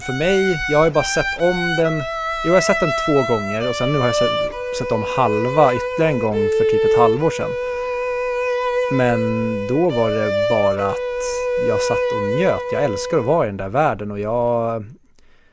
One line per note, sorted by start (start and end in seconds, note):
0.00 0.90 F#5
0.93 1.38 G5
1.39 1.84 F#5
1.84 3.59 E5
3.59 4.49 D5
4.51 6.31 B4
6.32 7.19 A4
7.19 9.88 B4
9.90 10.77 D5
10.77 13.45 B4